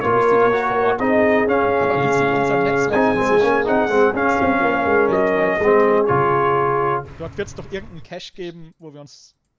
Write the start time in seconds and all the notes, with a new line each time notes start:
0.00 A#3 F4 A#4 C#5
0.52 F#4
0.98 C4 D#4 G#4 D#5
1.47 C#4 F5
1.95 C#3
2.91 C4 D#4 G#5
3.15 G#3 C4
3.40 A#3 C#4
3.65 C4 D#4 F#5
3.88 G#3 C4
4.13 C#4 F5
4.41 C4
4.61 A#3 A#4
4.85 G#3
5.09 F#3 D#5
5.58 G#3 C4 G#4
6.05 C#3 F4 C#5